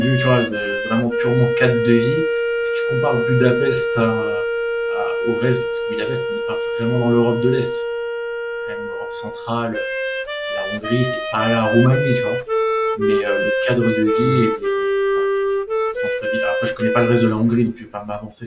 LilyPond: \new Staff \with { instrumentName = "clarinet" } { \time 4/4 \tempo 4 = 111 cis''4 c''4 ais'2~ | ais'1~ | ais'1~ | ais'1~ |
ais'2 c''4 d''4 | dis''4 d''8 c''8 b'4 a'4 | g'8 c''4 b'8 a'4 g'4~ | g'4 a'8 b'8 c''4 b'4 | }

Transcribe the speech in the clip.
vue, tu vois, de, vraiment purement cadre de vie, si tu compares Budapest à, à, au reste, parce que Budapest, n'est pas vraiment dans l'Europe de l'Est. C'est quand même l'Europe centrale, la Hongrie, c'est pas la Roumanie, tu vois. Mais euh, le cadre de vie et enfin, le centre-ville. Après, je connais pas le reste de la Hongrie, donc je vais pas m'avancer